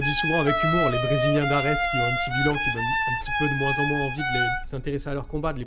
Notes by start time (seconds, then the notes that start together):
0.00 G#5
0.46 E5
0.91 D#5
1.41 F5
2.30 F#5
2.54 G#5
2.76 A5
3.25 G#5
4.17 F#5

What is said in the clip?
dit souvent avec humour, les Brésiliens d'Ares qui ont un petit bilan qui donne un petit peu de moins en moins envie de s'intéresser à leur combat, de les